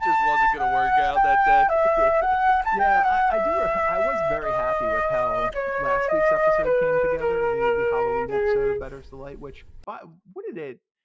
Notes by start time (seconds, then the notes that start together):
0.00 A5
0.57 F#5
1.14 G5
1.69 E5
2.21 F#5
2.64 A5
2.78 G5
3.04 F#5
3.31 E5
4.41 D#5
5.53 C#5
6.09 D#5
6.64 B4
7.19 A#4
8.27 G#4